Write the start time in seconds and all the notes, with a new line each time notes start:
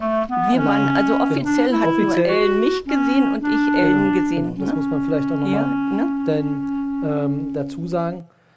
0.00 A3
0.28 B3
0.56 C#4
1.42 D4
1.69 E4
2.25 F#4
2.85 C#4
3.40 D4
4.53 C#4